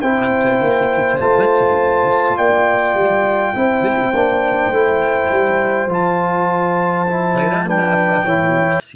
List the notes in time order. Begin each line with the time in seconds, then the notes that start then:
0.00 C4 E4 C5 G5
0.60 A#3
1.19 A3 F4 A5
2.37 A#3 D5 G5
2.94 G3
3.54 C4 E4 C5
4.13 A#3 D4
4.71 A3 E4
5.30 G3
5.87 F3 F4 A5
7.07 E4
7.67 D4 B4 G5
8.24 E3 E4 C#5